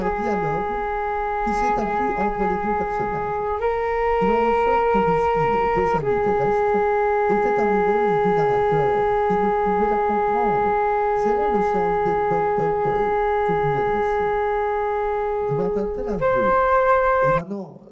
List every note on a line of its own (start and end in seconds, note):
0.00 3.60 G#4
3.60 6.00 A#4
6.02 16.21 G#4
16.21 17.41 C5